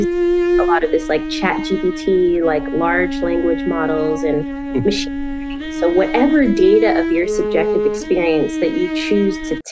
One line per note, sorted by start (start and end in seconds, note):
0.00 0.80 F4
0.82 2.40 D#4
2.40 5.60 C#4
5.60 6.40 D#4
6.44 7.22 E4
7.22 8.01 G#3
8.01 9.61 D#4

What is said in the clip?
use a lot of this like ChatGPT, like large language models and mm-hmm. machine so, whatever data of your subjective experience that you choose to